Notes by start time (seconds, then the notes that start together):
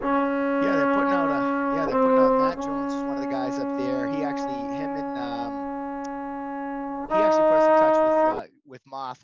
0.01 C#4
1.90 C4
2.53 C#4
7.09 D#4